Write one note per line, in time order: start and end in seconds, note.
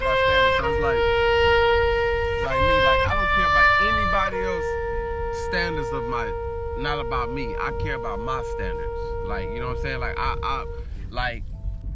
0.00 0.62 C5
0.62 2.47 A#4
2.49 3.09 C5
3.09 4.32 D5
4.32 10.81 A#4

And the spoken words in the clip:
got standards. So it's like like me like i don't care about anybody else standards of my not about me. I care about my standards. Like you know what i'm saying? Like i i like